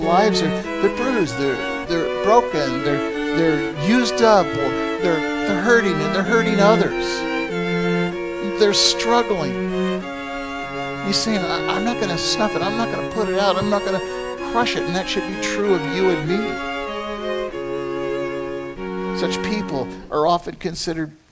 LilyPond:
<<
  \new Staff \with { instrumentName = "violin" } { \time 4/4 \tempo 4 = 96 cis''8 dis''8 e''8 gis''8 fis''4 d''4 | e''4 fis''4 d''4 e''4 | f''4 e''4 f''4 g''4 | f''4 cis''2~ cis''8 dis''8 |
f''2 fis''4 gis''4~ | gis''4 ais''2 gis''4~ | gis''4 fis''4 f''4 dis''4 | cis''2 ais'2 | }
  \new Staff \with { instrumentName = "violin" } { \time 4/4 a'4 b'4 cis''4 b'4~ | b'8 a'4. b'4 a'4~ | a'4 g'4 a'4 ais'4 | a'4 ais'2~ ais'8 c''8 |
cis''1~ | cis''1~ | cis''8 c''8 ais'4 gis'8 cis''4 c''8 | gis'2 fis'2 | }
  \new Staff \with { instrumentName = "viola" } { \time 4/4 fis'4 e'8 dis'8 cis'4 fis'4 | e'4 d'8 e'8 fis'4 e'4 | d'4 ais4 c'8 f'4 e'8 | f'2. fis'4 |
gis'2 fis'4 f'4~ | f'4 fis'2 f'4 | dis'4 cis'8 dis'8 f'16 fis'16 gis'4 fis'8 | f'2 cis'2 | }
  \new Staff \with { instrumentName = "cello" } { \time 4/4 fis4 gis4 ais4 b4 | cis'4 d'8 cis'8 b4 cis'4 | d'4 g4 f4 c'4 | f4 ais2 fis4 |
cis'4 cis4 dis4 cis8 dis8 | cis4 fis8 gis8 ais8 b8 cis'4 | c'8 gis8 ais8 c'8 cis'4 gis4 | cis2 fis2 | }
>>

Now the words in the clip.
lives are they're bruised, they're they're broken, they're they're used up, or they're they're hurting and they're hurting others. They're struggling. And he's saying, I'm not going to snuff it. I'm not going to put it out. I'm not going to crush it. And that should be true of you and me. Such people are often considered